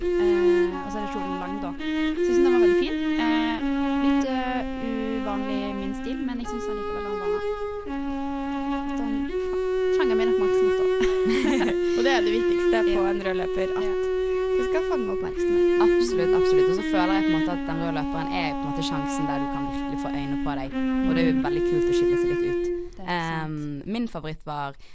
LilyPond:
\new Staff \with { instrumentName = "viola" } { \time 4/4 \tempo 4 = 84 f'4 cis'4. dis'8 f'4 | dis'4 cis'4 c'2~ | c'4 gis'2 cis'4~ | cis'4 fis'2. |
f'2~ f'8 fis'4.~ | fis'4. f'4 fis'4 dis'8~ | dis'8 cis'2.~ cis'8~ | cis'4 c'4 f'2 | }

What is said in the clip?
Eh, og så er det kjolen lang, da. Så jeg syns den var veldig fin. Eh, litt uvanlig min stil, men jeg syns allikevel han var At han fa fanga min oppmerksomhet, da. Og det er det viktigste på Ja. en rød løper, at Ja. det skal fange oppmerksomheten. Absolutt, absolutt. Og så føler jeg på en måte at den røde løperen er på en måte sjansen der du kan virkelig få øyne på deg. Og det er jo veldig kult å skille seg litt ut. Um, min favoritt var